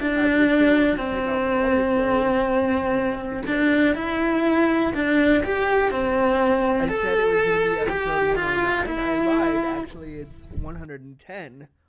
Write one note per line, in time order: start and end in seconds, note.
0.00 0.97 D4
0.97 3.42 C4
3.46 3.94 D4
3.94 4.93 E4
4.94 5.43 D4
5.44 5.91 G4
5.91 6.88 C4
6.88 7.86 A4
7.89 8.35 G4
8.35 8.84 F4
8.85 9.84 E4